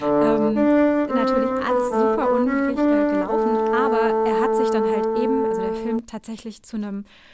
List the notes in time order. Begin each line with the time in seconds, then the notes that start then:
0.00 D3
0.54 D4
1.08 C4
1.66 B3
1.90 A3
2.19 B3
2.45 C#4
2.75 D4
3.27 A3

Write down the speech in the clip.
ähm, natürlich alles super unglücklich äh, gelaufen, aber er hat sich dann halt eben, also der Film tatsächlich zu einem